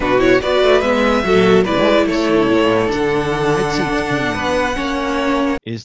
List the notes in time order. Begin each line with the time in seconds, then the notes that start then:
0.00 B2 D4 F#4 B4
0.18 E4 C#5
0.41 B3 F#4 B4 D5
0.62 A3
0.81 G#3 B3 E5
1.23 F#3 F#4 A4
1.64 G#3 E4 B4 D5
2.05 A3 A4 C#5
2.48 A2
2.86 D4 F#5
2.92 D3
3.93 D4
4.34 B3 B4
4.74 A#3 C#4 C#5